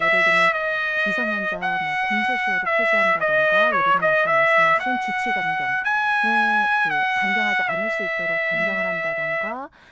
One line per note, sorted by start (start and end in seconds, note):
0.00 0.53 E5
0.53 1.59 D#5
1.61 2.65 F#5
2.65 3.18 E5
3.20 3.72 D#5
3.72 3.98 C#5
4.01 4.26 D#5
4.26 4.79 E5
4.79 5.84 F#5
5.84 6.90 G#5
6.90 7.68 F#5
7.68 9.54 E5